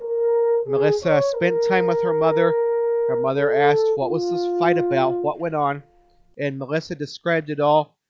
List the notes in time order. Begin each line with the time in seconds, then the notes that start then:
0.00 A#4
0.66 G#4
1.02 C#5
1.33 A#4
3.34 A4
4.01 F4